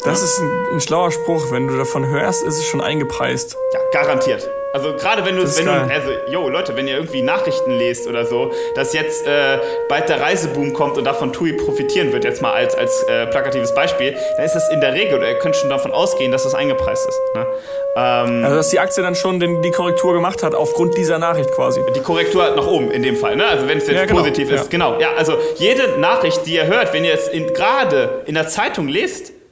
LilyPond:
\new Staff \with { instrumentName = "horn" } { \time 4/4 \tempo 4 = 68 b'4 ais'2. | c''4 cis''2. | c''4 ais'2.~ | ais'4 gis'4 c''4 cis''4 |
dis''4 cis''4 c''2 | cis''2 c''4 ais'4 | c''4 gis'2. | ais'4 c''4 cis''4 c''4 | }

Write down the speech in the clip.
Das ne? ist ein, ein, schlauer Spruch. Wenn du davon hörst, ist es schon eingepreist. Ja, garantiert. Also gerade wenn du, wenn du, also, yo, Leute, wenn ihr irgendwie Nachrichten lest oder so, dass jetzt äh, bald der Reiseboom kommt und davon TUI profitieren wird, jetzt mal als, als äh, plakatives Beispiel, dann ist das in der Regel, oder ihr könnt schon davon ausgehen, dass das eingepreist ist. Ne? Ähm, also dass die Aktie dann schon den, die Korrektur gemacht hat, aufgrund dieser Nachricht quasi. Die Korrektur nach oben in dem Fall, ne? Also wenn es jetzt ja, genau. positiv ist, ja. genau. Ja, also jede Nachricht, die ihr hört, wenn ihr es gerade in der Zeitung lest,